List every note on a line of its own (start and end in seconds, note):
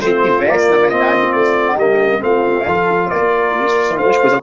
0.00 0.44 A3
0.00 0.47 C4
0.00 1.76 F4
0.00 0.45 C5
0.47 1.33 A#3
0.47 0.90 A#3
0.47 0.89 D5
0.89 1.77 C4
0.89 1.32 D#5
1.32 1.75 A3
1.32 1.76 D5
1.75 2.19 G3
1.75 2.19 A#3
1.75 2.20 G4
1.75 2.22 D#5
2.19 2.66 A3
2.19 2.63 C4
2.19 2.65 F4
2.19 3.09 F5
2.65 3.10 F3
2.65 4.39 F4
2.65 3.10 A4
3.09 3.98 A#3
3.09 3.95 A#4
3.09 3.97 D5
3.95 4.39 A3
3.95 4.39 C5
3.95 4.39 F5